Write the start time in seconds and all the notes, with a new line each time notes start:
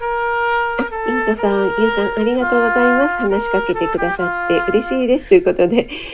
0.00 A#4
0.90 A4
1.37 A#4
2.39 F4
3.29 A#4
3.74 A4
3.97 G4
4.17 F4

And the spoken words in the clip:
ミントさん、ユウさん、ありがとうございます。話しかけてくださって嬉しいです。ということで、